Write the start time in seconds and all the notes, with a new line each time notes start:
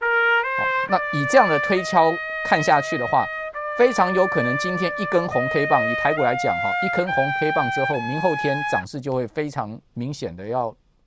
0.01 A#4
0.43 C5
0.88 D5
1.75 D#5
3.54 D5
5.29 D#5
6.17 F5
7.06 G5
7.93 G#5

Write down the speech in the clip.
哦，那以这样的推敲看下去的话，非常有可能今天一根红 K 棒，以台股来讲哈，一根红 K 棒之后，明后天涨势就会非常明显的要